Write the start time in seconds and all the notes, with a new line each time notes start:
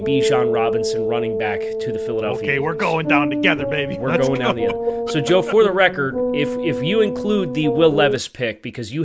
0.00 A3
3.04 D4
3.58 C#4
4.06 B3
4.58 A#3
5.59 F#3
6.13 B3
7.63 A#3
7.90 G#3